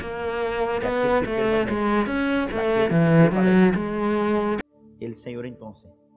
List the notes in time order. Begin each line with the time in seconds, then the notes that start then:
0.00 A#3
0.81 B3
1.25 A3
1.68 G#3
2.06 C#4
2.51 A3
2.90 E3
3.31 F#3
3.75 G#3